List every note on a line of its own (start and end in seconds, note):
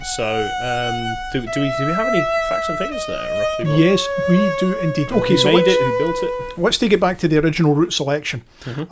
0.00 1.46 F#5
1.46 2.91 E5
2.91 3.64 D#5
3.65 5.11 C#5
5.11 6.57 B4